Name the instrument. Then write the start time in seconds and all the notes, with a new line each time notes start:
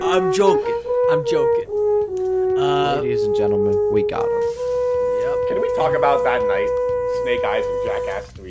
horn
0.00 F#4
0.41 G#4
0.62 A#4
0.84 B4
1.23 A#4
1.68 G#4
2.07 F#4
2.90 G#4
4.14 A#4
4.56 B4